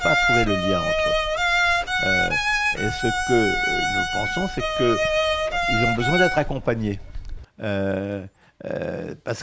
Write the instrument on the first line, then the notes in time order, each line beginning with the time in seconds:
violin
0.00 F5
0.46 D#5
1.37 F5
1.87 F#5
2.30 G#5
2.77 F#5
4.59 D#5
5.51 F5
5.99 F#5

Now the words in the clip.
pas à trouver le lien entre eux. Et ce que nous pensons, c'est qu'ils ont besoin d'être accompagnés. Parce